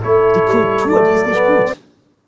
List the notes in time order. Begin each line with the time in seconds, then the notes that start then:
0.00 A3 E4 A4 C#5
0.46 G3
0.87 F#3 A3 D5
1.31 B3